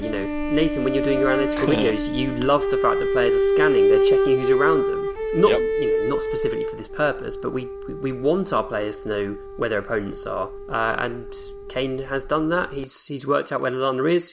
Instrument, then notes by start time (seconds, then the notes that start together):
viola
0.00 D4
2.57 G4
5.15 A4
6.85 G4